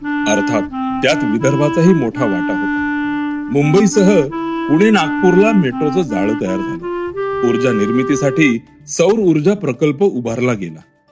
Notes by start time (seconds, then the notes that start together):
0.00 D4
0.69 C4
1.07 D4
1.38 E4
2.12 D4
3.58 C4
3.90 D4
4.28 E4
4.97 D4
5.68 C4
6.06 D4
6.43 E4
6.79 F4
7.13 G4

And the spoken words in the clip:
अर्थात त्यात विदर्भाचाही मोठा वाटा होता. मुंबईसह पुणे नागपूरला मेट्रोचं जाळं तयार झालं. ऊर्जा निर्मितीसाठी सौर ऊर्जा प्रकल्प उभारला गेला.